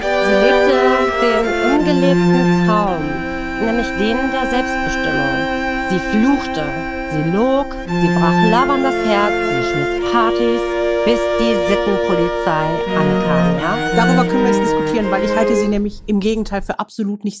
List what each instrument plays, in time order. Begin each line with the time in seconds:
0.00 cello B3, viola G4, violin D5 G5
0.71 cello C4, violin C5 E5
1.08 cello A#3
1.42 cello A3, viola F4, violin F5
1.79 cello F3, violin A5
2.85 cello C4, viola E4, violin G5
7.86 cello F3, viola F4, violin A5
8.57 cello A3, violin F5
9.97 cello A#3, violin A#4 D5
12.85 cello F#3, viola A#3, violin D#5
13.24 cello F3
13.57 cello D#3, viola D#4, violin F#5
13.91 cello F3
14.28 cello G3, violin A#4
14.65 cello D#3
14.99 cello G#3, violin C5
15.38 violin G#4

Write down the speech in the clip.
Sie lebte den ungelebten Traum, nämlich den der Selbstbestimmung. Sie fluchte, Sie log, sie brach Lavan das Herz, sie schmiss Partys, bis die Sittenpolizei ankam, ja? Darüber können wir jetzt diskutieren, weil ich halte sie nämlich im Gegenteil für absolut nicht